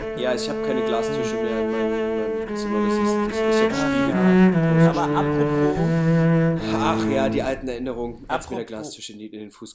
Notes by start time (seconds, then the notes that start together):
0.00 A3
2.47 G#3
3.31 A3
3.71 C#4
4.12 F#3
4.53 E3
4.93 D3
5.76 E3
6.60 A2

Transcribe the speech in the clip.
Ja, ich habe keine Glastische mehr in meinem, in meinem Zimmer. Das ist, das, ich habe Spiegel, ja. große Aber Spiegel. apropos, Ach ja, die alten Erinnerungen, als mir der Apropos- Glastisch in, die, in den Fuß